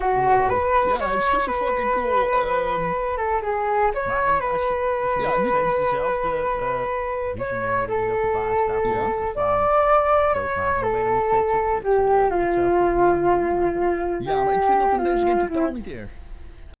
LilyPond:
\new Staff \with { instrumentName = "flute" } { \time 4/4 \tempo 4 = 122 fis'4 b'4 cis''4 b'4~ | b'2~ b'8 a'8 gis'4 | cis''4 b'2.~ | b'2. cis''4 |
a'2. d''4~ | d''4 cis''4 a'2 | g'4 f'2.~ | f'4 g'4. f'4 e'8 | }